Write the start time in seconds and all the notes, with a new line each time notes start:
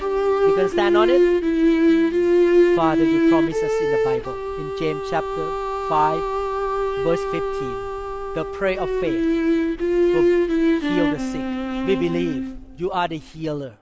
0.00 G4
0.72 F4
1.41 E4
2.11 F4
2.80 E4
3.51 A4
4.24 G4
8.74 F#4
9.06 E4
9.79 F4
10.48 E4
10.81 D4
11.15 C4